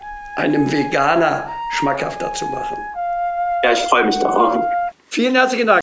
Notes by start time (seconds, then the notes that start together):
0.00 G#5
1.46 A#5
1.97 G#5
2.94 F5
3.95 F#5
4.41 F5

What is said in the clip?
Einem Veganer schmackhafter zu machen. Ja, ich freue mich darauf. Vielen herzlichen Dank.